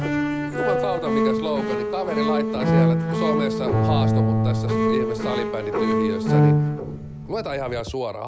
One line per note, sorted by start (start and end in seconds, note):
0.00 0.52 D4
0.52 1.04 B3
1.04 1.57 A3
1.57 2.09 G#3
2.09 2.61 A3
2.63 3.12 E3
3.12 3.65 A3
3.70 4.69 A2
4.69 5.21 A3
5.22 5.74 G#3
5.77 6.27 A3
6.27 6.79 D3